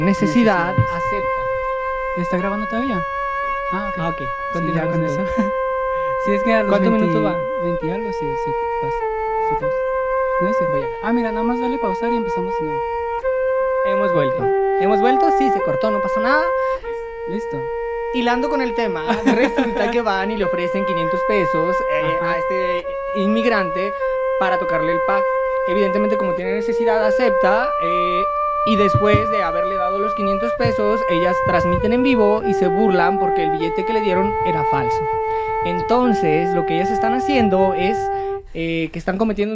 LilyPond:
\new Staff \with { instrumentName = "flute" } { \time 4/4 \tempo 4 = 50 c''2 cis''2 | c''2~ c''8 ais'4 a'8 | c''4 ais'2 c''4 | g'4 c''4 ais'2~ |
ais'4 c''2 cis''4 | c''2 ais'8 c''8 d''4~ | d''4. c''4 b'8 g'4 | a'2 g'2 | }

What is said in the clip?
necesidad, acepta. ¿Está grabando todavía? Sí. Ah, ok. Ah, ok. Sí, Continuamos con entonces. eso. sí, es que a los ¿Cuántos 20 minutos va? 20 algo se, se pasa. Se pausa. ¿No dice? Voy a ver. Ah, mira, nada más dale pausar y empezamos de nuevo. Hemos vuelto. Hemos vuelto, sí, se cortó, no pasa nada. Listo. Listo. Hilando con el tema, resulta que van y le ofrecen 500 pesos eh, a este inmigrante para tocarle el pack. Evidentemente, como tiene necesidad, acepta. eh, y después de haberle dado los 500 pesos, ellas transmiten en vivo y se burlan porque el billete que le dieron era falso. Entonces, lo que ellas están haciendo es eh, que están cometiendo